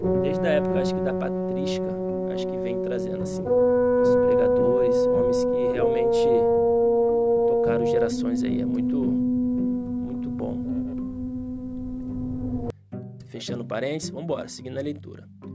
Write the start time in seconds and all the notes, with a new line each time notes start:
0.02 F#3
3.44 B3
5.78 A#3
8.09 B3